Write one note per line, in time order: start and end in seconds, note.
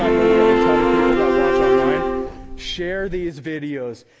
0.00 0.57 A3
0.00 2.26 C4
0.00 2.28 F4
0.00 1.14 A4
0.57 1.13 A#3
1.13 2.26 C4
1.13 2.27 G4